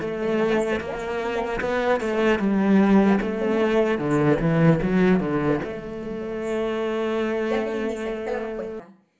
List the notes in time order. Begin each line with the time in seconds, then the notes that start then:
0.00 A3
0.80 A#3
1.60 B3
2.00 A3
2.39 G3
3.21 A3
3.98 D3
4.39 E3
4.82 F#3
5.20 D3
5.63 A3